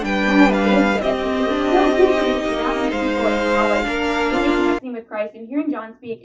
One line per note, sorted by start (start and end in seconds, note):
0.00 0.98 G3
0.00 0.95 D4
0.00 1.00 B4
0.00 0.52 G5
0.53 1.00 F5
1.00 2.44 C4
1.00 1.49 C4
1.00 2.89 G4
1.00 2.91 D#5
1.49 1.95 D4
1.95 3.83 D#4
2.44 2.91 A#3
2.89 3.87 G#3
2.89 3.84 C5
2.89 4.79 F5
3.83 4.79 A#3
3.83 4.79 D4
3.83 4.33 A#4
4.33 4.79 F4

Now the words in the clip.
what is this? Like it was so cool for me to see that many people in college really connecting with Christ and hearing John speak.